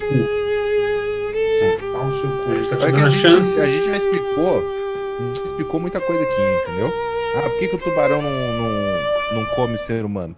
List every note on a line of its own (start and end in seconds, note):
0.00 1.33 G#4
1.33 1.78 A4
1.79 5.97 G4
5.98 6.65 C5
6.65 7.78 A#4
7.80 8.19 C5
8.19 9.89 D5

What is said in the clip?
cu. Sim. Ah, pau no seu cu. A gente tá te que dando a, a gente, chance. a gente já explicou. A gente explicou muita coisa aqui, entendeu? Ah, por que, que o tubarão não, não, não come ser humano?